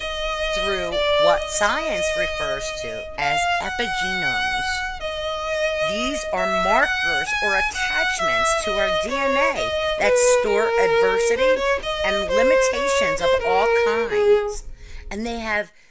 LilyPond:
\new Staff \with { instrumentName = "violin" } { \time 4/4 \tempo 4 = 132 dis''2 d''4 dis''4~ | dis''2. f''4 | fis''2. dis''4~ | dis''2 e''4 fis''4 |
gis''4 fis''4 e''4 dis''4 | cis''4 dis''4 b'4 ais'4~ | ais'4 c''8 cis''8 dis''4 c''4 | cis''4 c''8 ais'4. gis'4 | }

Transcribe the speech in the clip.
through what science refers to as epigenomes. These are markers or attachments to our DNA that store adversity and limitations of all kinds. And they have